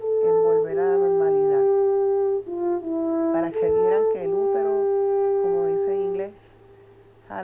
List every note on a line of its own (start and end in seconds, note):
0.00 0.68 A4
0.68 2.44 G4
2.46 2.81 F4
2.81 3.51 E4
3.51 4.19 A4
4.19 6.31 G4